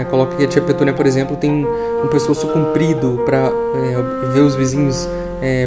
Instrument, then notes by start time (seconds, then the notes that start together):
bassoon
0.01 F3
1.60 A#3
2.33 D#3
3.15 A#3
3.92 C4
4.73 F3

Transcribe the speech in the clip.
é, coloca que a tia Petúnia, por exemplo, tem um pescoço comprido para é, ver os vizinhos é,